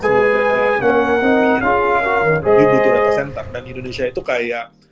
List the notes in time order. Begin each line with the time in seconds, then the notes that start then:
0.00 G#3 G#4 B4 G#5
0.80 A#3 C#4 A#4 F#5
1.21 C4 D#4
1.61 C#4 F4 G#4 F5
2.01 F#4 A#4
2.21 D#3
2.42 G#3 G#4 C5 D#5